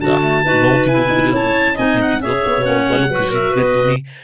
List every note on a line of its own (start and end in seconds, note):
0.00 0.44 D3
0.00 0.20 F#4
0.00 0.43 F#4
0.00 0.87 A5
0.20 0.43 A3
0.43 0.86 D#4
0.43 0.89 F#4
0.43 1.32 B4
0.86 1.08 E4
0.86 1.76 E4
0.86 1.31 G#5
1.09 1.31 D#4
1.32 1.77 C#4
1.32 1.74 C#5
1.32 1.77 A5
1.74 2.20 C4
1.74 2.20 D#4
1.74 2.18 D#5
1.74 2.00 G#5
2.01 2.21 F#5
2.20 2.42 C#4
2.20 2.62 G#4
2.20 3.10 C#5
2.20 2.65 E5
2.45 2.66 B3
2.62 2.88 A#3
2.62 3.07 C#4
2.62 3.31 F#5
2.88 3.08 G#3
3.08 3.52 F#3
3.08 3.96 F#4
3.08 3.30 B4
3.30 3.50 A#4
3.30 3.55 E5
3.50 3.96 B3
3.50 3.95 B4
3.50 3.96 D#5